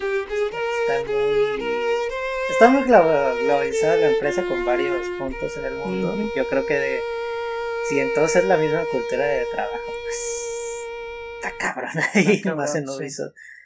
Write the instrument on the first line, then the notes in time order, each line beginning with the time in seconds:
violin
0.00 G4
0.29 G#4
0.51 A#4
1.06 G#4
1.59 A#4
2.09 C5
2.93 A#4
3.70 A4
4.23 F4
5.31 A#4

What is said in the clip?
están muy... Está muy globalizada la empresa con varios puntos en el mundo. Yo creo que si entonces es la misma cultura de trabajo, pues está cabrón ahí, más en Ubisoft.